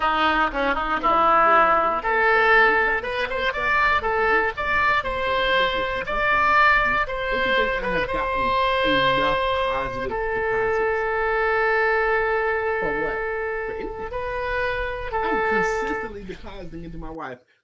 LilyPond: \new Staff \with { instrumentName = "oboe" } { \time 4/4 \tempo 4 = 119 dis'4 cis'8 dis'8 e'2 | a'2 b'8 c''8 d''4 | a'4 d''4 c''2 | d''2 c''4. b'8 |
c''1 | a'1~ | a'1 | b'2 a'2 | }